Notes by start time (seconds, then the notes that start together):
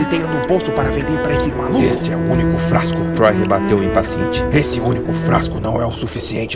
0.00 C#4
0.24 B3
0.50 A3
1.02 B3
1.49 B2
1.98 E3
3.24 F#3
3.52 G3
3.79 A3
4.06 B3
4.55 B2
5.04 E3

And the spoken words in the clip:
e tenho no bolso para vender para esse maluco? Esse é o único frasco. Troy rebateu impaciente. Esse único frasco não é o suficiente